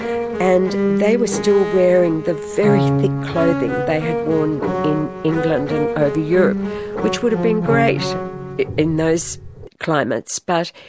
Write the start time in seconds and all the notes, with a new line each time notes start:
0.00 A#3
0.33 G#3
0.66 G3
1.34 G#3
2.64 C#3
3.34 C#4
3.67 B3
4.00 A#3
4.29 G#3
4.65 F#3
5.34 B3
5.69 A#3
6.00 G#3
6.32 G3
6.63 G#3
7.00 F#3
7.33 F3
7.65 C#3
7.98 F#3